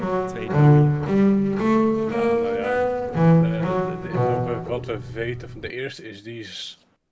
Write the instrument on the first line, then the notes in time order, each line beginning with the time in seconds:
double bass
0.00 F#3
0.53 D3
1.06 G3
1.59 A3
2.10 A#3
2.62 B3
3.15 E3
3.63 F#3
4.15 B2